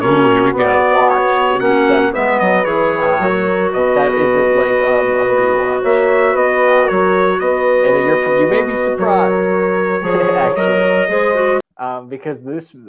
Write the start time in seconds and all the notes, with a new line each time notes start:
0.00 A#3 C#4 F#4 C#5
0.52 B3 D5
1.09 C#5
1.59 A#3 C#4 F#5
2.12 G#3 B3 B4 E5
2.39 F#3 D#5
2.63 E3 G#4 C#5
3.19 F#3 F#4 A#4
3.72 B2 B4 D#5
5.27 B3
5.81 A#3 C#5 E5
6.32 B3 B4 D#5
6.83 A#4 C#5
6.90 F#3
7.40 B3 B4 D#5
8.48 B2
8.97 F#3 A#4 C#5
10.02 F3 G#4 C#5
10.55 F#3 A#4 D#5
11.08 G#3 G#4 C5
11.34 F#4